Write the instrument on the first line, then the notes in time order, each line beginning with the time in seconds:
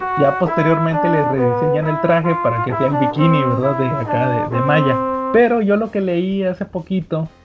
trombone
0.00 F#4
0.47 E4
0.91 D4
1.37 B3
1.81 E4
2.24 F4
2.71 E4
2.91 D4
3.17 C4
3.62 E4
4.05 D4
4.52 C4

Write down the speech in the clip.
Ya posteriormente le rediseñan el traje para que sea el bikini, ¿verdad? De acá, de, de malla. Pero yo lo que leí hace poquito